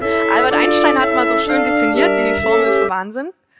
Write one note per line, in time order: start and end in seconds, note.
0.00 0.48 C#4
0.00 0.48 E4
0.00 1.94 A4
0.00 0.49 E5
0.49 0.97 D4
0.49 0.98 F4
0.49 0.98 D5
0.97 1.46 C#4
0.97 1.44 E4
0.97 1.46 E5
1.44 2.41 D4
1.44 1.93 D4
1.44 1.95 F5
1.93 2.41 G3
1.93 2.42 A#4
1.93 2.89 E5
2.41 2.89 A3
2.41 2.89 C#4
2.41 2.66 A4
2.66 2.89 G4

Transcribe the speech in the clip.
Albert Einstein hat mal so schön definiert, die Formel für Wahnsinn